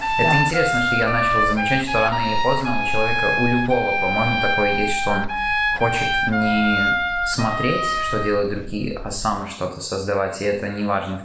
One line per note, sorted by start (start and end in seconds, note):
0.00 0.53 A5
0.53 1.05 F5
1.05 1.56 D5
1.56 1.82 G5
1.87 2.11 G#5
2.11 2.63 A#5
2.64 3.69 G#5
3.69 5.27 G5
5.28 5.79 G#5
5.79 6.31 G5
6.31 7.37 F5
7.37 8.42 D#5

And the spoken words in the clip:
Да, Это да. интересно, что я начал замечать, что рано или поздно у человека, у любого, по-моему, такое есть, что он хочет не смотреть, что делают другие, а сам что-то создавать, и это не важно в